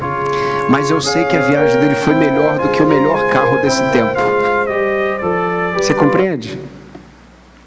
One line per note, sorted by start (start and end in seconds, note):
0.00 1.02 C#3
0.00 1.03 F4
0.00 1.04 G#4
0.00 1.05 C#5
1.02 1.28 C#4
1.02 1.55 G#4
1.02 2.08 C#5
1.02 1.56 F5
1.29 1.55 C4
1.55 2.07 A#3
1.55 2.05 A#4
1.55 2.58 G5
2.05 2.32 C4
2.05 2.57 E4
2.05 5.73 C5
2.32 2.58 A#3
2.57 2.86 G#3
2.57 3.62 F4
2.57 2.84 G#5
2.86 3.11 G3
2.86 3.14 A#5
3.11 3.37 G#3
3.11 3.65 G#5
3.39 3.65 A#3
3.65 3.90 C4
3.65 4.16 E4
3.65 4.15 G5
3.90 4.16 A#3
4.15 4.68 G#3
4.15 4.68 F4
4.15 4.66 F5
4.66 5.21 G3
4.66 5.21 G4
4.66 5.18 D#5
5.18 5.74 F3
5.18 5.73 A4
5.18 6.22 D5
5.73 6.25 G3
5.73 5.97 G4
5.73 6.25 B4
5.97 6.23 F4